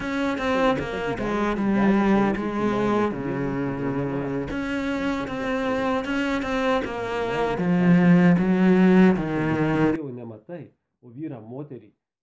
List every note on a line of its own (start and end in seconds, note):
0.00 0.38 C#4
0.38 0.77 C4
0.78 1.17 A#3
1.18 1.57 G#3
1.57 2.34 G3
2.36 3.11 G#3
3.11 4.48 C#3
4.50 5.27 C#4
5.27 6.05 C4
6.05 6.42 C#4
6.42 6.81 C4
6.84 7.58 A#3
7.58 8.36 F3
8.38 9.16 F#3
9.16 9.94 D#3